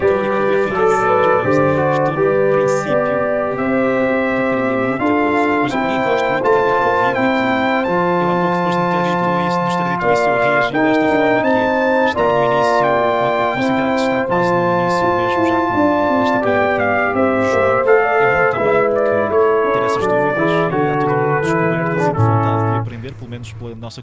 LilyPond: <<
  \new Staff \with { instrumentName = "trumpet" } { \time 4/4 \tempo 4 = 84 d''1~ | d''4 e''2 f''4 | g''4 a''4 g''4 a''4~ | a''2 f''4 g''4 |
a''4 ais''4 g''2 | a''2. g''8 f''8 | e''4 f''4 e''8 d''8 cis''4 | d''4 cis''8 b'4. a'4 | }
  \new Staff \with { instrumentName = "horn" } { \time 4/4 b'4 a'8 b'8 c''4 b'4 | d''4 c''2 a'4 | c''1~ | c''2 d''4 ais'4 |
c''4 d''2 c''4~ | c''2 d''2 | c''4~ c''16 d''16 c''8 b'4 a'4~ | a'8 gis'8 a'4. gis'8 e'4 | }
  \new Staff \with { instrumentName = "trombone" } { \time 4/4 g'4 a'4 g'8 fis'8 g'4~ | g'2. f'4 | e'4 f'4 e'4 f'4~ | f'2. dis'4~ |
dis'4 f'2 e'4 | f'2. g'4~ | g'4 a'4 e'2 | d'8 e'8 fis'4 e'8. d'16 cis'4 | }
  \new Staff \with { instrumentName = "tuba" } { \time 4/4 g4 fis4 d4 g4 | b4 c'2 d'4 | c'8 ais8 a8 ais8 c'4 f4~ | f2 ais4 dis'8 d'8 |
c'4 ais2 c'4 | f4 f'8 e'8 d'8 c'8 b4 | c'8 ais8 a4 gis4 a8 cis'8 | fis8 e8 d4 e4 a,4 | }
>>